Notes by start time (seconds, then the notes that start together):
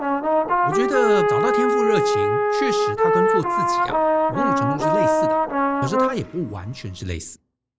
0.00 C#4
0.23 D#4
0.49 F4
0.71 G4
0.92 G#4
2.97 A4
3.43 F4
3.91 D#4
4.33 C#4
4.80 D#4
5.49 C#4
5.90 C4